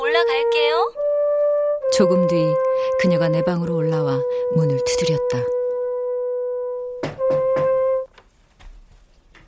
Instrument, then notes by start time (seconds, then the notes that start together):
horn
0.00 A#4
0.95 D5
1.81 C5
3.61 B4
7.17 C5